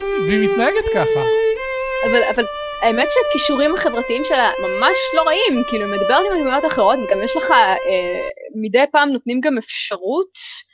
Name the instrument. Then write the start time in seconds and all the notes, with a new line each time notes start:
violin
0.00 G4
0.81 A4
1.56 C5
2.40 D5
3.94 C5
5.53 D5
6.35 C5